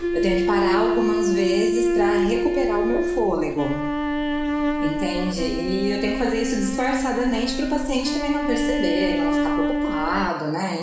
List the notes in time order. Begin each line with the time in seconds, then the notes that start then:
0.00 F4
3.56 D4
5.36 C4
8.04 D4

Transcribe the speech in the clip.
Eu tenho que parar algumas vezes para recuperar o meu fôlego. Entende? E eu tenho que fazer isso disfarçadamente para o paciente também não perceber, não ficar preocupado, né?